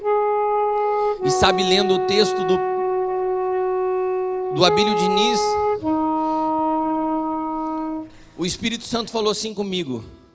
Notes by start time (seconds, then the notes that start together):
0.00 G#4
1.16 F#4
4.62 G#4
5.77 D#4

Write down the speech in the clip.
E sabe, lendo o texto do, do Abílio Diniz, o Espírito Santo falou assim comigo: